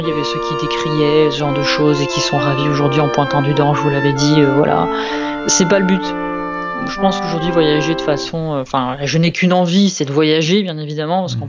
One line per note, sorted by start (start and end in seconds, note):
0.00 1.41 A#3
0.00 1.38 F4
0.00 1.38 D5
0.00 1.38 A#5
1.38 1.82 C4
1.38 1.84 E4
1.38 2.32 C5
1.38 1.85 G5
1.82 2.05 F4
1.82 3.24 F4
1.82 2.77 A5
2.08 2.31 E4
2.34 2.55 D4
2.34 3.20 D5
2.55 2.77 C4
2.77 3.22 A#3
2.77 3.70 G5
3.20 3.67 C4
3.20 4.16 E4
3.20 3.43 C5
3.51 3.68 A#4
3.67 4.13 C#4
3.67 6.91 A4
3.67 4.15 A5
4.15 4.60 D4
4.15 4.62 D4
4.15 4.61 F5
4.60 5.06 A3
4.60 5.07 C#4
4.60 5.08 E5
5.07 5.99 D3
5.07 6.69 D4
5.07 6.00 F5
6.01 6.94 F3
6.01 7.36 D5
6.70 6.93 C4
6.93 7.39 G3
6.93 7.39 B3
6.93 8.33 G4
7.36 8.32 C3
7.36 8.32 E4
7.36 8.28 C5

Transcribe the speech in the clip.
Il y avait ceux qui décriaient ce genre de choses et qui sont ravis aujourd'hui en pointant du dent, je vous l'avais dit, euh, voilà. C'est pas le but. Je pense qu'aujourd'hui, voyager de façon. Euh, enfin, je n'ai qu'une envie, c'est de voyager, bien évidemment, parce qu'en mmh.